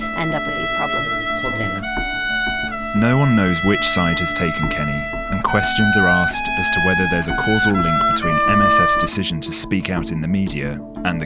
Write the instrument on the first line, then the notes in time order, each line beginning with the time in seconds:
oboe
0.00 E5
1.82 F#5
2.71 E5
5.48 F#5
6.33 G#5
7.27 F#5
7.73 E5
8.21 D5